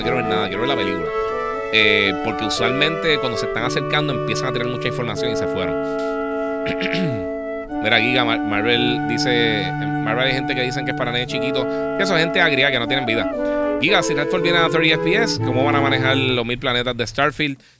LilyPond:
<<
  \new Staff \with { instrumentName = "flute" } { \time 4/4 \tempo 4 = 117 e''1 | fis''4 e''2 d''4~ | d''2 e''2~ | e''2. fis''4~ |
fis''1~ | fis''2 e''2~ | e''4 fis''8 e''8 d''4 c''8 b'8~ | b'2 a'2 | }
  \new Staff \with { instrumentName = "viola" } { \time 4/4 gis'8 a'8 b'4 cis''8 d''8 e''4~ | e''8 d''4. cis''4 a'4~ | a'1~ | a'1~ |
a'1~ | a'1~ | a'2~ a'8 gis'8 a'4~ | a'4 gis'4 e'2 | }
  \new Staff \with { instrumentName = "clarinet" } { \time 4/4 b4 e'4 a'2~ | a'4 b'4 a'8 g'8 fis'4~ | fis'2 cis'2~ | cis'2. d'4~ |
d'1~ | d'2 cis'2~ | cis'4 d'8 cis'8 d'4 e'4 | f'4 e'8 d'8 c'2 | }
  \new Staff \with { instrumentName = "tuba" } { \time 4/4 e8 fis8 gis4 a8 b8 cis'8 a8 | d'4 g4 a4 d4~ | d2 a2~ | a2. d'4~ |
d'4 d2.~ | d2 a2~ | a4 d'4 b4 a4 | d4 e4 a,2 | }
>>